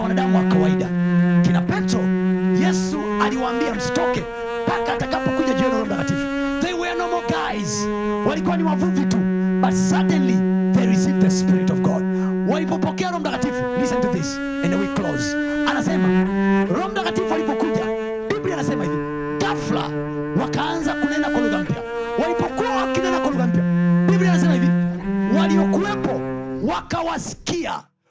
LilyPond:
\new Staff \with { instrumentName = "cello" } { \time 4/4 \tempo 4 = 72 fis4 f4 fis4. gis8 | ais8 b8 ais4 c'4 cis'4 | ais4 gis4 fis2~ | fis1 |
b4 cis'4 d'4 fis8 g8 | a2 d2~ | d4 d'4 ais4 c'4 | f2 g4 c4 | }